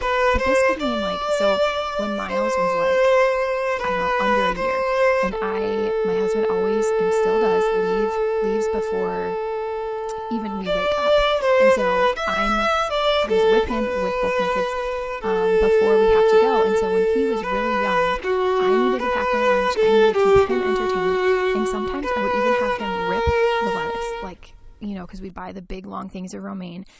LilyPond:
\new Staff \with { instrumentName = "violin" } { \time 4/4 \tempo 4 = 79 b'8 c''8 d''2 c''4~ | c''4 b'4 c''4 a'4~ | a'1~ | a'2 d''4 c''8 b'8 |
e''4 d''8 a'8 b'2 | a'2. b'4 | fis'4 b'4 a'8 g'8 fis'4~ | fis'4 b'4 ais'2 | }